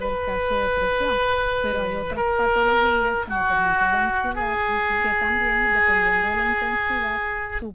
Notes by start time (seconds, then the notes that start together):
0.00 B4
2.16 A#4
3.29 F#4
4.34 G#4